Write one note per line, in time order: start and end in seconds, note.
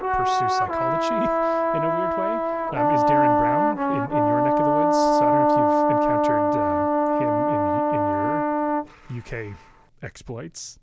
0.00 0.68 F#4
0.68 2.73 E4
2.74 3.75 D4
3.75 4.09 C#4
4.09 8.86 D4